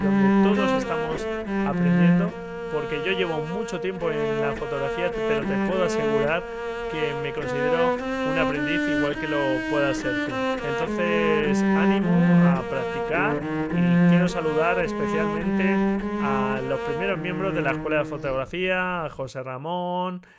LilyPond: \new Staff \with { instrumentName = "cello" } { \time 4/4 \tempo 4 = 105 g4 c'8 ais8 a8 g8 f4 | ais2. a4 | ais4 a8 g8 a4 ais4~ | ais4 b4 c'4 d'4 |
dis'4. d'8 c'8 ais8 gis4 | g4 f4 ais4 d8 dis8 | f4 ais4 gis4 g4 | gis4 ais4 dis2 | }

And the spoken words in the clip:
donde todos estamos aprendiendo porque yo llevo mucho tiempo en la fotografía, pero te puedo asegurar que me considero un aprendiz igual que lo puedas ser tú. Entonces, ánimo a practicar y quiero saludar especialmente a los primeros miembros de la Escuela de Fotografía, a José Ramón,